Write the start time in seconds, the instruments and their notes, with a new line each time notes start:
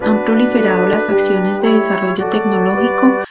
0.00 tuba B3, trombone D4, horn F#4, trumpet B4
0.53 tuba A3
1.08 tuba G3, horn G4
1.62 trombone E4, trumpet C#5
2.18 tuba F#3, trombone F#4, horn A4, trumpet D5
2.73 tuba G3, horn B4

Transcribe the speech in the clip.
han proliferado las acciones de desarrollo tecnológico